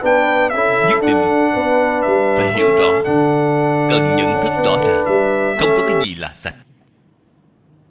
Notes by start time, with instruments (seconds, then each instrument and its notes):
0.00 tuba B3, trombone D4, horn B4, trumpet G5
0.49 tuba C#4, trombone E4, horn A4, trumpet E5
1.00 tuba D4, trombone D4, trumpet F#5
1.52 tuba B3, horn B4
2.01 tuba G3, trumpet E5
2.53 tuba A3, trombone C#4, horn A4
3.04 tuba D3, trombone D4, trumpet F#5
4.07 tuba D4
4.33 tuba C#4
4.54 tuba B3, horn B4
4.79 tuba A3
5.05 tuba G3, trumpet E5
5.56 tuba A3, trombone C#4, horn A4
5.82 horn G4